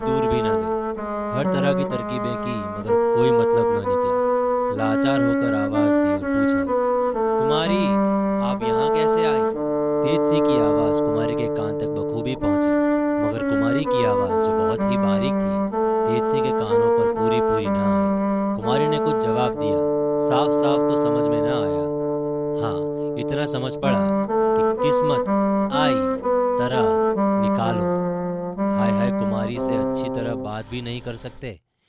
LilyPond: \new Staff \with { instrumentName = "bassoon" } { \time 4/4 \tempo 4 = 63 a4 gis8 fis8 gis4 ais4 | b4 cis'4 d'8 cis'8 b8 a8 | g4 a4 d2~ | d4 d'4 cis'8 b8 a8 g8~ |
g8 a4 ais8 a8 g4 a8~ | a8 d2.~ d8~ | d4 g8 a8 b8 g8 c'8 b8 | a8 g8 f4 g4 c4 | }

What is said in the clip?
दूर भी न गई। हर तरह की तरकीबें की, मगर कोई मतलब न निकला। लाचार होकर आवाज़ दी और पूछा, कुमारी, आप यहाँ कैसे आई? तेज सिंह की आवाज़ कुमारी के कान तक बखूबी पहुँची, मगर कुमारी की आवाज़ जो बहुत ही बारीक थी तेज सिंह के कानों पर पूरी पूरी न आई। कुमारी ने कुछ जवाब दिया साफ़ साफ़ तो समझ में न आया। हाँ इतना समझ पड़ा कि किस्मत आई, तरह निकालो। हाय हाय कुमारी से अच्छी तरह बात भी नहीं कर सकते।